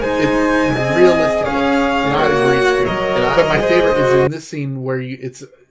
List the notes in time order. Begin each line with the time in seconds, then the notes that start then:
0.00 G#3 D#4 C5 G#5
0.73 C4 G#4 D#5
1.43 C#4 C#5 F5
2.14 A#3 F#4 F#5
2.85 F#3 A#4 D#5
3.56 G#3 G#4 C5
3.94 F#4